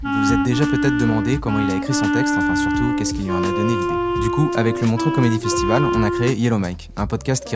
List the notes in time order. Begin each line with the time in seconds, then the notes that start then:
0.02 C#4
0.48 D4
1.43 C#4
1.86 D4
3.25 F4
4.93 E4
5.40 F4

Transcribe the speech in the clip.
vous vous êtes déjà peut-être demandé comment il a écrit son texte, enfin surtout qu'est-ce qui lui en a donné l'idée. Du coup, avec le Montreux Comedy Festival, on a créé Yellow Mike, un podcast qui